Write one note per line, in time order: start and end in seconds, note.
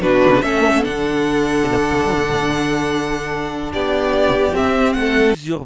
0.00 0.41 B2
0.00 0.42 D4
0.00 0.42 F#4
0.00 0.42 B4
0.41 0.82 A3
0.41 0.83 C#4
0.41 3.71 A4
0.41 0.83 E5
0.83 3.73 D3
0.83 4.53 D4
0.83 3.72 F#5
3.71 4.53 B3
3.71 4.95 G4
3.71 4.55 D5
4.53 4.94 C4
4.53 5.35 C4
4.53 4.93 E5
4.93 5.35 A3
4.93 5.34 F#5
5.00 5.35 A4